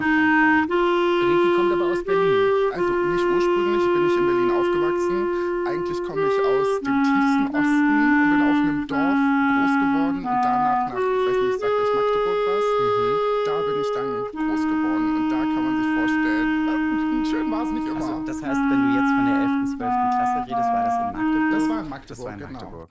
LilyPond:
\new Staff \with { instrumentName = "clarinet" } { \time 4/4 \tempo 4 = 88 dis'4 f'2 g'4 | f'1~ | f'4 g'4 cis'4 d'4~ | d'4 cis'2 b4 |
fis'4 gis'2.~ | gis'4 dis'2.~ | dis'2. cis'4~ | cis'4 b4 ais4 dis'4 | }